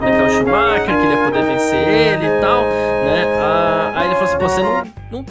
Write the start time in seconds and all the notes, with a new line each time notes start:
0.00 C4 D#4 G#4 D#5
0.45 C#4 F5
0.65 D#4 F#5
0.87 D4 F4 A#4 G#5
1.32 D#4 G5
1.76 D#3
2.20 G#3 C5 G#5
3.94 C#4 F4 C#5
4.39 F#3 F#4 A#5
4.62 F4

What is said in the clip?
Michael Schumacher, que ele ia poder vencer ele e tal, né? Ah, aí ele falou assim: pô, você não, não.